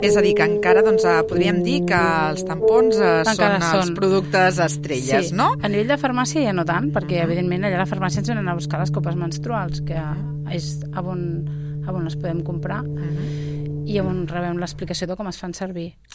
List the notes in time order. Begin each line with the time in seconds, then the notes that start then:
0.00 G#3
0.65 A3
1.32 F3
1.96 F#3
2.60 A3
3.24 D3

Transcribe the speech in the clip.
És a dir, que encara doncs, uh, podríem dir que els tampons són Encara els són. productes estrelles, sí. no? A nivell de farmàcia ja no tant, perquè, uh -huh. evidentment, allà a la farmàcia ens venen a buscar les copes menstruals, que uh -huh. és a on, a on les podem comprar, Uh -huh. I on rebem l'explicació de com es fan servir.